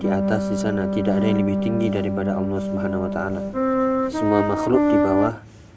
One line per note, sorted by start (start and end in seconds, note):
0.00 3.52 G3
3.52 4.11 C4
4.12 4.71 D#4
4.71 5.30 D4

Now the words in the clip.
di atas di sana. Tidak ada yang lebih tinggi daripada Allah Subhanahu wa taala. Semua makhluk di bawah